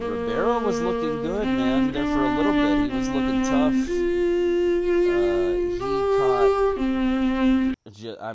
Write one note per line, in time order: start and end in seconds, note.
0.00 1.42 A#3
1.42 1.90 C4
1.95 2.89 D4
2.89 3.86 C4
3.87 5.79 F4
5.79 6.76 G4
6.76 7.73 C4